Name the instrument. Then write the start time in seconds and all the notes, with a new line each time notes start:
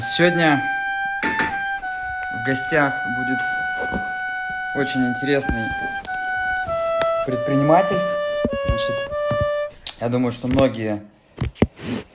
clarinet
0.00 G5
1.21 A5
1.50 G5
1.80 F#5
5.40 G5
6.06 F#5
6.66 E5
7.27 D5
8.48 C#5
9.09 D5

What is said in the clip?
сегодня в гостях будет очень интересный предприниматель. Значит, я думаю, что многие